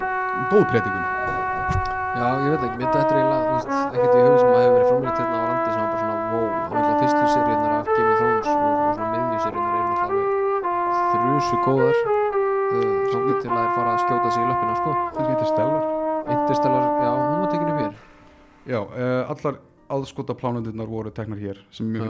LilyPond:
\new Staff \with { instrumentName = "trombone" } { \time 4/4 \tempo 4 = 107 fis'1~ | fis'4 dis'4. cis'8 b4~ | b4 e'2. | d'2 a'4 d'4 |
e'4 f'4 g'4 f'4~ | f'4 ais'8 gis'8 g'2 | f'2. dis'4~ | dis'4 d'2. | }